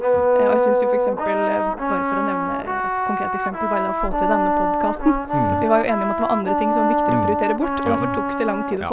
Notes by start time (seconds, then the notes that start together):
0.00 B3
1.19 D#4
1.77 C#4
2.65 F#4
3.53 E4
4.11 D4
4.99 C#4
5.28 D4
5.86 E4
6.44 D4
7.60 C#4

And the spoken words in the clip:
Mm. Uh, og jeg syns jo f.eks., bare for å nevne et konkret eksempel, bare det å få til denne podkasten mm. Vi var jo enige om at det var andre ting som var viktigere mm. å prioritere bort, og ja. derfor tok det lang tid å ja.